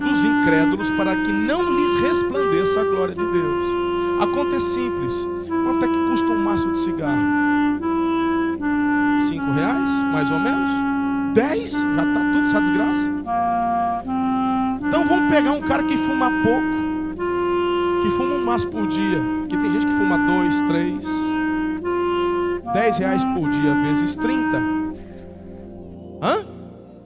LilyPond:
\new Staff \with { instrumentName = "clarinet" } { \time 4/4 \tempo 4 = 77 d'4 dis'4 f'4 g'4 | f'2. e'4~ | e'4 d'4 e'4 d'4 | cis'2. d'4~ |
d'4 ais4 c'4 d'4 | dis'2 f'2 | dis'4 d'2 dis'4 | f'4 ais8 c'8 d'4 dis'4 | }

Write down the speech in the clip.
dos incrédulos para que não lhes resplandeça a glória de Deus. A conta é simples: quanto é que custa um maço de cigarro? Cinco reais, mais ou menos? Dez? Já está tudo essa desgraça? Então vamos pegar um cara que fuma pouco, que fuma um maço por dia, porque tem gente que fuma dois, três, dez reais por dia vezes trinta, hã?